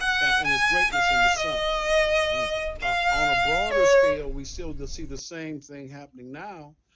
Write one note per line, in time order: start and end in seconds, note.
0.00 0.44 F#5
0.44 0.90 G#5
0.92 1.36 F5
1.36 2.75 D#5
2.81 3.70 F5
3.70 4.17 C#5